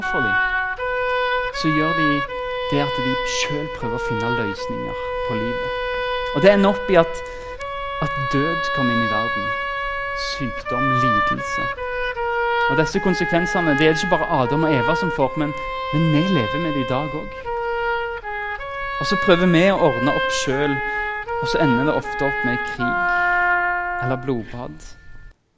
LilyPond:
\new Staff \with { instrumentName = "oboe" } { \time 4/4 \tempo 4 = 79 fis'4 b'4 cis''4 b'4~ | b'4 ais'4 b'2~ | b'2 cis''2~ | cis''2 d''4 cis''8 b'8 |
ais'4 gis'2 ais'4 | c''2. ais'4 | gis'8 cis''4. c''4 gis'4 | ais'4 gis'4 f'2 | }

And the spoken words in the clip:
for dem, så gjør de det at de sjøl prøver å finne løsninger på livet. Og Det ender opp i at, at død kommer inn i verden. Sykdom, lidelse. Og Disse konsekvensene det er det ikke bare Adam og Eva som får, men, men vi lever med det i dag òg. Og så prøver vi å ordne opp sjøl, og så ender det ofte opp med krig eller blodbad.